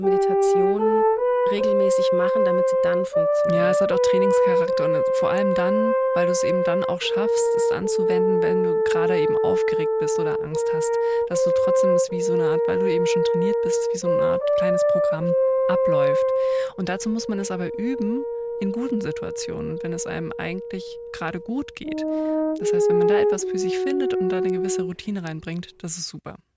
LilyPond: \new Staff \with { instrumentName = "horn" } { \time 4/4 \tempo 4 = 77 g'4 a'8 b'8 c''2 | d''4 b'4 c''2~ | c''4 ais'4 a'2~ | a'4. ais'4 c''4 ais'8~ |
ais'2 c''8 d''4 c''8~ | c''4. ais'2~ ais'8~ | ais'1 | dis'4 gis'4 fis'2 | }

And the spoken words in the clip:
Meditation regelmäßig machen, damit sie dann funktioniert. Ja, es hat auch Trainingscharakter und vor allem dann, weil du es eben dann auch schaffst, es anzuwenden, wenn du gerade eben aufgeregt bist oder Angst hast, dass du trotzdem es wie so eine Art, weil du eben schon trainiert bist, wie so eine Art kleines Programm abläuft. Und dazu muss man es aber üben in guten Situationen, wenn es einem eigentlich gerade gut geht. Das heißt, wenn man da etwas für sich findet und da eine gewisse Routine reinbringt, das ist super.